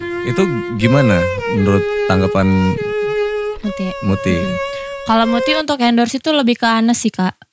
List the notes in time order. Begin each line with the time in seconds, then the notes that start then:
0.00 F4
0.80 C5
1.38 A#4
1.57 G#4
2.41 A#4
2.76 G#4
3.64 C#5
5.22 C5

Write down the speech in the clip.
itu gimana menurut tanggapan Muti. Muti Kalau Muti untuk endorse itu lebih ke Anes sih kak.